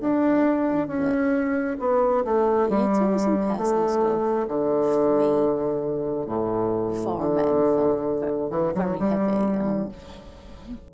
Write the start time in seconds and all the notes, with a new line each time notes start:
0.00 D4
0.87 C#4
1.79 B3
2.24 A3
2.69 G3
3.57 A3
4.47 D3
6.26 A2
7.17 D3
8.50 E3
8.74 F#3
8.99 G3